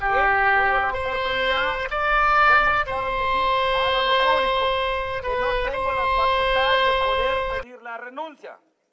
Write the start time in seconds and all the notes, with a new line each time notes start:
0.00 G4
0.93 C5
1.90 D5
2.86 C5
5.23 B4
5.72 C5